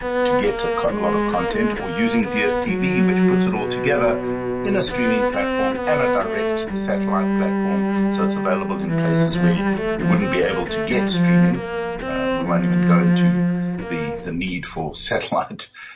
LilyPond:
\new Staff \with { instrumentName = "cello" } { \time 4/4 \tempo 4 = 135 b4 ais4 gis4 ais8 gis8 | ais4 b4 fis2 | b,2. b4 | c'4 b4 a4 g4~ |
g1 | e4 f8 g8 a8 f8 c'8 ais8 | a8 g8 f4 ais4 c'4 | f2. ais4 | }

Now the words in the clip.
to get a lot of content or using DSTV, which puts it all together in a streaming platform and a direct satellite platform. So it's available in places where you wouldn't be able to get streaming. Uh, we won't even go into the, the need for satellite,